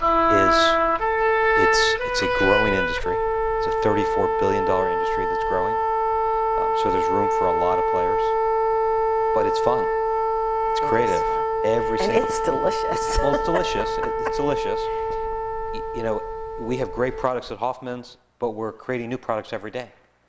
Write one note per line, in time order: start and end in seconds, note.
0.00 0.99 E4
0.99 1.99 A4
1.99 3.00 B4
3.03 17.25 A4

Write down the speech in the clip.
is it's, it's a growing industry. It's a $34 billion industry that's growing. Um, so there's room for a lot of players. But it's fun. It's It creative. fun. Every And single it's delicious. well, it's delicious. It- It's delicious. Y- You know, we have great products at Hoffman's, but we're creating new products every day.